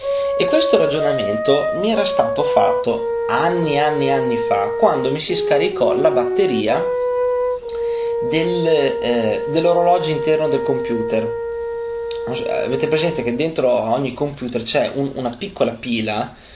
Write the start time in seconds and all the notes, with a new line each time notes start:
0.00 C#5
0.94 D#5
1.91 C#5
2.37 B4
2.87 A#4
5.27 G#4
5.70 F#4
6.66 B4
7.61 A#4